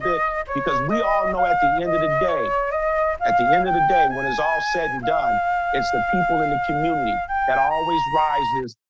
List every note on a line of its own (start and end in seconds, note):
0.00 0.45 D#5
0.47 0.89 C#5
0.89 1.34 D#5
1.36 1.81 F5
1.84 2.27 D#5
2.27 2.71 C#5
2.71 3.16 D#5
3.19 3.65 F5
3.65 4.09 G5
4.09 5.00 G#5
5.02 7.28 F5
7.28 7.70 G5
7.70 8.61 A#5